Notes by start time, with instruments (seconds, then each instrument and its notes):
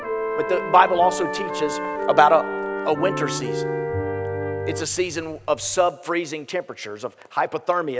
0.00 tuba A3, trombone E4, horn A4, trumpet C5
0.46 tuba G3
0.99 tuba F#3, trombone D4, trumpet D5
1.49 trumpet C5
1.95 tuba G3, trumpet A#4
2.43 horn G4
2.92 tuba D3, trombone C4, horn F#4, trumpet A4
3.43 trombone A#3, trumpet G4
3.89 tuba G2, horn D4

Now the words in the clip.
But the Bible also teaches about a, a winter season. It's a season of sub freezing temperatures, of hypothermia.